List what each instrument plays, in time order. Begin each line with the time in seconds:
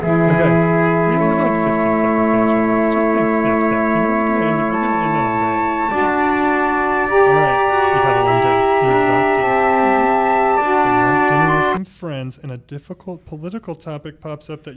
0.00 double bass E3, saxophone E4, trumpet G#4, flute E5
1.19 double bass A3, trumpet C#5
4.72 flute A5
5.90 double bass D4, saxophone F#4, trumpet D5
7.08 saxophone G4, double bass G4, flute A#5
7.68 double bass F#4
8.25 double bass E4, trumpet E5
8.86 double bass D4
9.41 double bass C4, flute A5
10.56 double bass D4, saxophone F#4, trumpet D5
11.47 flute C6